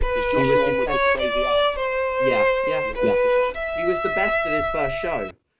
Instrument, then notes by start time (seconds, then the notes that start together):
violin
0.02 B4
0.87 C#5
1.18 D5
1.75 C5
2.95 B4
3.54 E5